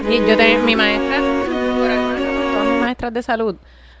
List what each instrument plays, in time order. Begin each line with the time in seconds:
0.00 cello G#3, viola D#4, violin G#4 B4
0.72 cello A#3, viola C#4, violin F#4 C#5
1.45 cello B3, viola B3, violin D#5
2.15 cello A#3, viola C#4, violin C#5